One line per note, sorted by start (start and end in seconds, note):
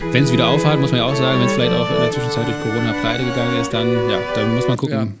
0.00 1.06 E3
0.00 1.59 E4
0.00 1.06 G#4
0.00 1.05 B4
1.06 1.32 A3
1.06 2.89 A4
1.06 1.59 C#5
1.32 1.59 G3
1.59 1.86 F3
1.59 2.11 A3
1.59 2.12 D5
1.87 2.12 E3
2.11 2.65 D3
2.11 3.16 D4
2.11 3.72 F#5
2.67 3.19 D4
2.89 3.16 B4
3.16 3.72 A#3
3.16 3.69 C#4
3.16 3.74 C#5
3.70 4.75 B3
3.70 4.23 F#4
3.70 4.75 B4
3.70 4.75 D5
4.27 4.52 G4
4.52 4.75 F#4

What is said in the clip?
Wenn es wieder aufhat, muss man ja auch sagen, wenn es vielleicht auch in der Zwischenzeit durch Corona pleite gegangen ist, dann, ja, dann muss man gucken, ja.